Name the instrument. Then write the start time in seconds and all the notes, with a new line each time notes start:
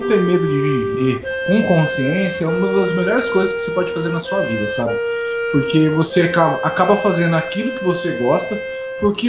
clarinet
0.00 G4
1.23 C5
2.45 A#4
4.24 C5
4.85 A#4
6.09 C5